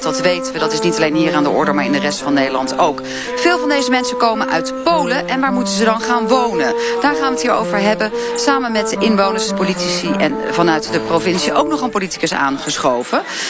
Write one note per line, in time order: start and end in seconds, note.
0.00 0.54 C4
0.56 1.10 A3
1.10 1.61 F3
1.61 2.15 G3
2.18 3.24 C3
3.24 4.31 B3
4.31 4.86 C4
4.89 5.43 F3
5.45 5.98 G3
5.98 6.50 A3
6.50 7.04 A#3
7.07 7.58 D#3
7.58 8.10 F3
8.10 8.64 A#3
8.66 8.93 A3
8.94 9.20 G3
9.20 9.46 A3
9.46 9.73 G3
9.74 10.01 F3
10.04 10.29 G3
10.29 10.83 A3
10.84 11.38 A2
11.38 11.92 D3